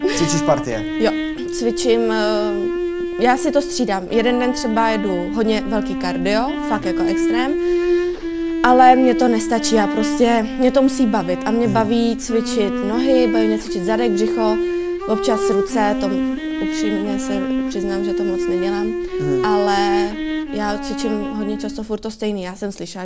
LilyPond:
\new Staff \with { instrumentName = "viola" } { \time 4/4 \tempo 4 = 88 d'4 dis'4 f'2~ | f'2 d'2 | c'4. d'8 e'4 f'4 | e'2 d'4 c'4~ |
c'2 b4 e'4 | f'2 g'4 c'4 | dis'4 c'4 f'2 | fis'4 f'8 dis'8 cis'2 | }